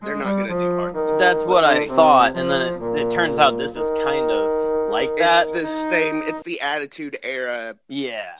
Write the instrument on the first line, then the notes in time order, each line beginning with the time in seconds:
bassoon
0.02 G#3
0.23 G3
0.48 F3
0.93 D#3
1.62 D3
1.87 C3
2.33 F3
2.78 A#2
3.74 D#3
5.62 D#4